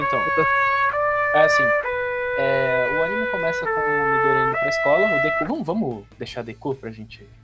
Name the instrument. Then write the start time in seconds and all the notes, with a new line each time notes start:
trumpet
0.00 C#5
0.92 D5
1.83 B4
3.65 A4
4.53 E5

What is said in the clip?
Então, é assim. é, o anime começa com o Midori indo pra escola, o Deku. Vamos, vamos deixar Deku pra gente.